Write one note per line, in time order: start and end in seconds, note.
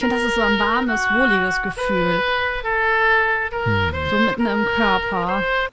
0.00 0.86 A#4
0.86 1.74 F#4
1.76 2.63 B4
2.63 3.51 A4
3.51 3.93 A#4
3.93 4.36 C5
4.38 5.26 A#4
5.27 5.69 C5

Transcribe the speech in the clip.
finde, das ist so ein warmes, wohliges Gefühl. So mitten im Körper,